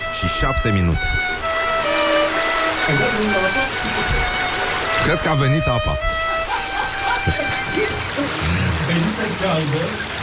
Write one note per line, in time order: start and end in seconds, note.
0.00 0.91 E5
0.93 1.40 F#5
1.42 1.83 E5
1.83 2.30 D5
2.31 2.73 E5
2.73 3.20 F#5
3.25 3.69 G5
3.69 4.85 F#5
4.85 5.08 E5
5.09 6.01 D#5
6.01 6.47 E5
6.48 8.07 G5